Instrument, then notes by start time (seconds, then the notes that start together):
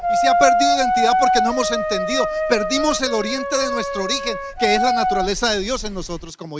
flute
0.00 F5
0.75 F#5
1.49 D#5
3.03 C#5
4.53 F#5